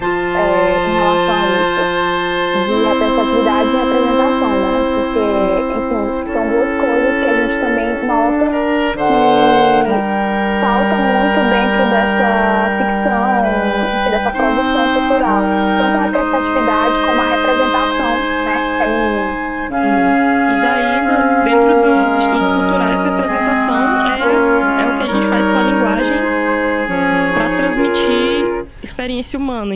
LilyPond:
<<
  \new Staff \with { instrumentName = "flute" } { \time 4/4 \tempo 4 = 67 a''2. g''4~ | g''1~ | g''2 fis''4 g''4~ | g''1~ |
g''2 dis''2 | gis''2 f''2~ | f''4 dis''2 cis''4~ | cis''4 c''4 cis''4 ais'4 | }
  \new Staff \with { instrumentName = "oboe" } { \time 4/4 c''1~ | c''2. a'4~ | a'4. ais'8 c''4 ais'4~ | ais'2. b'4 |
c''4 ais'4 c''2~ | c''2 gis'2 | ais'2 gis'8 fis'8 f'4 | ais'4 gis'2. | }
  \new Staff \with { instrumentName = "clarinet" } { \time 4/4 f'2. e'4~ | e'1~ | e'4 d'2.~ | d'1 |
dis'1~ | dis'2 cis'2~ | cis'2 c'4 cis'4 | dis'2 cis'8 dis'8 f'4 | }
  \new Staff \with { instrumentName = "bassoon" } { \time 4/4 f2. c'4~ | c'2. cis'4~ | cis'4 d'4 d4 g4~ | g1 |
c'4 g4 gis2~ | gis2 cis4 cis'8 c'8 | ais8 gis8 fis4 gis4 ais8 gis8 | g4 gis4 f4 cis4 | }
>>